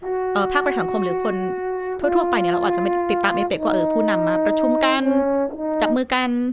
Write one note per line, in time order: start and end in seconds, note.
0.02 2.01 F#4
2.01 3.51 F4
3.51 5.00 D#4
5.00 5.50 C#4
5.51 5.96 D#4